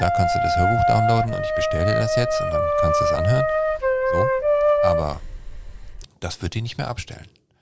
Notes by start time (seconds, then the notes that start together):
0.00 F5
1.27 D#5
2.51 D5
3.14 D#5
3.81 C5
4.41 D5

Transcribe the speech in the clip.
da kannst du das Hörbuch downloaden und ich bestelle dir das jetzt und dann kannst du es anhören. So. Aber das wird die nicht mehr abstellen.